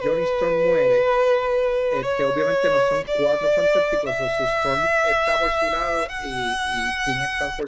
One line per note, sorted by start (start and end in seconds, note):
0.00 2.02 B4
2.02 3.04 C#5
3.07 4.05 D5
4.05 6.08 E5
6.08 7.61 F#5